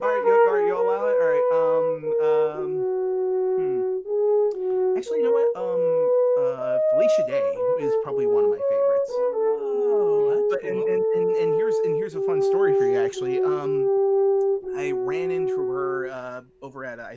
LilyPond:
\new Staff \with { instrumentName = "horn" } { \time 4/4 \tempo 4 = 119 b'8 ais'8 gis'8 ais'8 b'2 | ais'4 fis'2. | gis'4 fis'4 ais'4 b'4~ | b'4 dis''4. cis''8 b'8 a'8 |
gis'4 cis''4 b'8 a'8 gis'4~ | gis'4 a'2. | g'2 fis'4 g'4~ | g'4 fis'2. | }